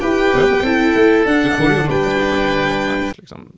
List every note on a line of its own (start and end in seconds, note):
0.00 0.32 E4
0.00 0.63 G4
0.00 0.63 B4
0.00 1.25 G5
0.32 0.61 B3
0.61 0.92 C4
0.61 1.27 E4
0.61 1.88 A4
0.95 1.25 A3
1.25 1.56 D4
1.25 3.13 D4
1.25 1.89 F#5
1.58 1.89 D3
1.89 3.13 G3
1.89 3.13 B4
1.89 3.13 G5